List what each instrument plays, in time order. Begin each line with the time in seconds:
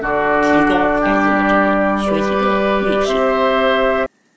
0.00 bassoon D3, clarinet D4, oboe F#4, flute D5
1.00 bassoon G3, oboe G4
2.06 clarinet G4, oboe B4
3.05 bassoon C4, oboe C5, flute E5